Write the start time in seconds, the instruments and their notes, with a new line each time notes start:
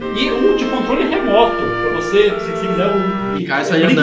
0.00 cello C4, viola D#4, clarinet G4, oboe C5
0.58 clarinet A4
1.12 cello A#3, viola F4, clarinet A#4, oboe D5
2.26 cello A3, viola G4, oboe E5
2.83 cello G3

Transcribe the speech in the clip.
E um de controle remoto, para você, se você quiser um, Brincar e sair brincar,